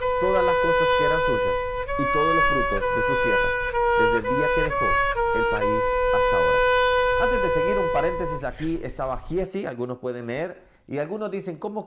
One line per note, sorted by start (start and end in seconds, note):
0.00 1.87 B4
1.87 2.80 C#5
2.80 3.72 B4
3.72 4.19 A#4
4.24 4.68 B4
4.68 5.15 C#5
5.15 5.59 A#4
5.59 8.40 B4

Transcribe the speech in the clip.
todas las cosas que eran suyas y todos los frutos de sus tierras, desde el día que dejó el país hasta ahora. Antes de seguir un paréntesis, aquí estaba Giesi, algunos pueden leer, y algunos dicen, ¿cómo